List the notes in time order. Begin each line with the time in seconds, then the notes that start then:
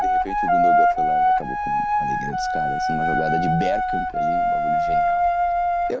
0.00 F#5
0.27 G#5
0.47 F5
0.93 F#5
1.40 G#5
2.30 F#5
4.12 F5